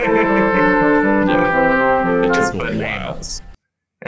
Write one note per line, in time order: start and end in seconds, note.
0.00 0.26 A3
0.00 0.52 E4
0.00 1.26 A4
0.00 1.01 C5
0.26 0.51 G3
0.51 0.77 F#3
0.51 1.50 D4
0.79 1.01 D3
1.01 1.26 G3
1.01 1.53 B4
1.26 1.50 F3
1.26 2.27 G4
1.50 1.75 E3
1.50 2.51 C4
1.50 2.04 C5
1.76 2.02 C3
2.02 2.53 F3
2.02 2.54 A4
2.28 2.53 F4